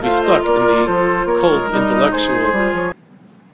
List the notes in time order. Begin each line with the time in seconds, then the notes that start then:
0.00 A3 F4 C5 F5
0.22 D#5
0.41 A#3 A#4 D5
0.85 F3 A4 C5
1.24 A#3 A#4 C#5
1.50 G#3
1.68 G3 D#4 D#5
2.11 G#3 G#4 C5
2.52 G3 F4
2.72 F3 C#5